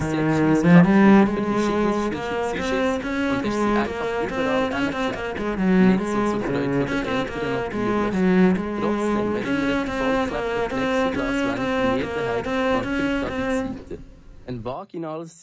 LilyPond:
\new Staff \with { instrumentName = "cello" } { \time 4/4 \tempo 4 = 140 dis4. f8 g4 gis4~ | gis4 ais4 c'4 cis'4 | gis4 ais4 c'4 cis'8 c'8 | ais8 gis8 fis4 gis4 cis4 |
cis'8 c'8 ais4 gis4 fis4 | gis2 cis'4 c'4 | ais4 c'4 cis'4 c'4 | ais4 c'4 cis'4 c'4 | }